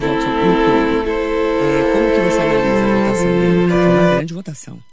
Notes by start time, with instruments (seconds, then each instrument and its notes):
0.00 cello A3, viola C4, violin E4 A4
1.04 viola E4, violin A4 C5
1.57 cello A#3
2.11 cello A3
2.63 cello G3
3.14 cello F3, viola F4
3.69 violin B4 D5